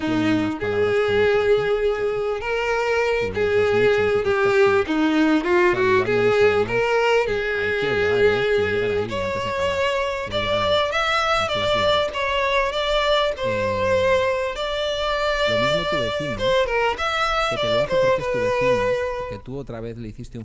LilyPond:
\new Staff \with { instrumentName = "violin" } { \time 4/4 \tempo 4 = 99 dis'4 gis'2. | ais'4. gis'4. g'4 | dis'4 f'8 fis'8 gis'4 ais'4 | gis'2. cis''4~ |
cis''4 d''4 e''4 d''4 | cis''4 d''4 c''2 | d''2. c''8 ais'8 | e''4 d''8 c''8 b'2 | }